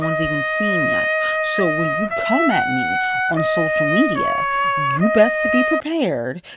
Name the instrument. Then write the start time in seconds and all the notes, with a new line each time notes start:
trumpet
0.00 D#5
2.09 E5
2.50 F#5
3.35 D#5
4.15 C#5
5.00 D#5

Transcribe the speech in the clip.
one's even seen yet. So when you come at me on social media, you best to be prepared